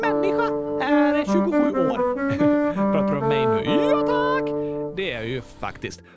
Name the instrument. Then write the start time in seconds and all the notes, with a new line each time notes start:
bassoon
0.00 D3
0.86 D4
1.26 G3
1.51 D4
1.72 C4
1.95 B3
2.15 C#4
2.36 D4
2.74 G3
3.19 A3
3.64 D3